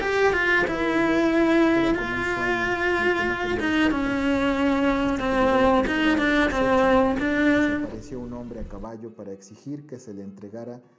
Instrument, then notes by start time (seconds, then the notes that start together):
cello
0.00 G4
0.32 F4
0.67 E4
1.94 F4
3.59 D#4
3.91 C#4
5.19 C4
5.87 D#4
6.17 D4
6.50 C4
7.19 D4